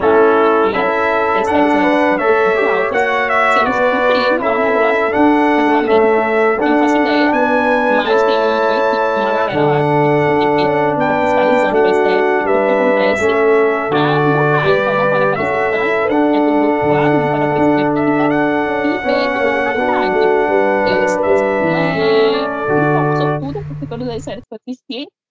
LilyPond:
<<
  \new Staff \with { instrumentName = "trumpet" } { \time 4/4 \tempo 4 = 82 a'4 e''4 fis''4 e''4 | fis''8 e''8 d''4 e''4 fis''4 | e''4 fis''4 gis''4 a''4~ | a''4 fis''2 g''4 |
fis''4 e''2 d''4~ | d''4 e''4 fis''2~ | fis''8 e''8 fis''2.~ | fis''4 e''4. d''4. | }
  \new Staff \with { instrumentName = "horn" } { \time 4/4 e'4 a'4. b'8 cis''4~ | cis''4 b'4 a'2~ | a'2 b'4 cis''4~ | cis''4 a'2 b'4 |
fis'4 b'4 a'2 | b'4 a'2.~ | a'2 cis''4 fis'4 | b'2 a'2 | }
  \new Staff \with { instrumentName = "trombone" } { \time 4/4 cis'4 e'4 d'4 a'8 g'8 | fis'2 e'4 d'4 | a4 d'2 e'4~ | e'4 d'2.~ |
d'2 cis'4 fis'4 | g'4 fis'8 e'8 d'2~ | d'2 cis'4 d'4~ | d'2 cis'4 fis'4 | }
  \new Staff \with { instrumentName = "tuba" } { \time 4/4 a4 cis'4 d'4 a4 | ais4 b4 cis'4 d'4 | cis'4 d'4 b4 a4~ | a4 d4 d'8 cis'8 b4 |
a4 g4 a4 d4 | g4 cis'4 d'4 d4 | d'4. cis'8 b8 ais8 b8 a8 | g8 fis8 g8 e8 a4 d4 | }
>>